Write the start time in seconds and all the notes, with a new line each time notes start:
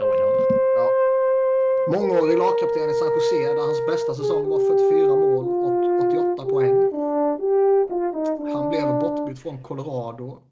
0.00 C5
1.99 A#4
4.19 G#4
4.43 G4
5.40 F4
6.43 G4
6.91 D4
7.38 G4
7.90 F4
8.13 D#4
8.37 D4